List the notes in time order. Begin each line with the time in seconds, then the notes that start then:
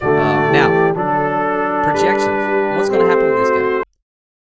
0.00 D3 A3 F#4 D5
0.48 E3 G4
0.94 F#3 D4 A4
1.93 G3 B4
2.43 G4
2.88 A3 C4 C5
3.40 F#4